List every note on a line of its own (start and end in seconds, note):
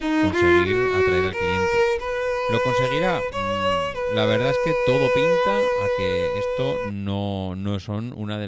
0.00 0.33 D#4
0.33 0.65 F4
0.65 1.31 F#4
1.32 1.98 A#4
1.99 3.31 B4
3.31 3.94 C#5
3.94 6.91 B4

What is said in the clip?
conseguir atraer al cliente. ¿Lo conseguirá? Mm, la verdad es que todo pinta a que esto no, no son una de